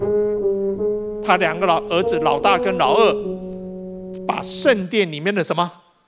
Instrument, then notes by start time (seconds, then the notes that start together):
tuba
0.00 G#3
0.40 G3
0.77 G#3
2.02 A#3
2.44 B3
2.82 G#3
3.22 F#3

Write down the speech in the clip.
他两个老儿子老大跟老二，把圣殿里面的什么，